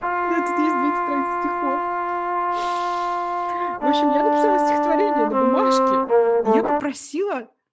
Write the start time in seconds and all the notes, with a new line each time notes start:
0.02 F4
3.80 D4
5.31 C4
6.07 A#3
6.43 A3
6.67 D4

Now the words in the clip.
Меня тут есть две тетради стихов. В общем, я написала стихотворение на бумажке. И я попросила,